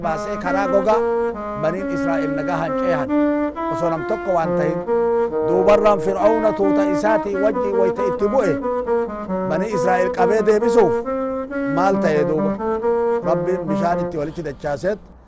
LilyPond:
\new Staff \with { instrumentName = "bassoon" } { \time 4/4 \tempo 4 = 136 gis4 cis'8 c'8 ais4 gis4 | cis'2 c'4 d'4 | e'4 f'4 f4 ais4 | dis2 dis'4 d'4 |
dis'8 cis'8 b8 ais8 b8 gis8 cis'8 b8 | ais8 gis8 fis4 b4 ais8 gis8 | ais4 c'4 cis'4 g8 f8 | g8 a8 ais4 f4 g8 f8 | }